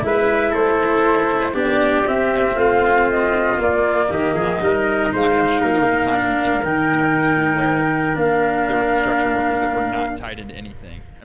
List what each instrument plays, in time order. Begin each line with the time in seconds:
0.00 tuba G#3, cello E4, trumpet B4, flute E5
0.50 tuba A3, trumpet A4, flute C5
1.53 tuba B3, cello D4, trumpet G4, flute D5
2.06 cello C4, tuba C4, flute E5
2.55 tuba A3, trumpet F4, flute F5
3.09 flute D#5
3.57 cello A#3, tuba A#3, flute D5
4.08 tuba D#3, trumpet G4, flute D#5
4.34 tuba F3, trumpet G#4
4.60 tuba G3, cello D#4, trumpet A#4
5.12 tuba G#3, trumpet C5, flute F5
5.60 tuba A#3, trumpet A#4
6.10 cello D4
6.63 tuba D#3, cello D#4, flute G5
8.13 tuba A#3, cello D4, flute F5